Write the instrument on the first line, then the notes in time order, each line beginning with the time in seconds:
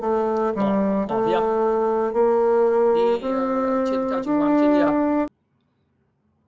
bassoon
0.00 A3
0.55 G3
1.08 A3
2.13 A#3
3.21 C4
4.24 D4